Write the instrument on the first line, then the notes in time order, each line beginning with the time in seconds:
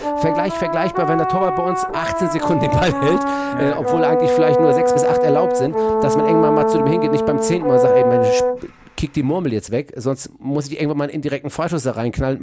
trombone
0.00 D4
0.47 E4
0.94 F#4
1.92 E4
2.38 D4
2.87 C#4
3.80 B3
5.69 A3
7.61 B3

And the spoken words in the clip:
Vergleich, vergleichbar, wenn der Torwart bei uns 18 Sekunden den Ball hält, ja, äh, genau. obwohl eigentlich vielleicht nur sechs bis acht erlaubt sind, dass man irgendwann mal zu dem hingeht, nicht beim zehnten Mal sagt, ey, meine, kick die Murmel jetzt weg, sonst muss ich irgendwann mal einen indirekten Freischuss da reinknallen.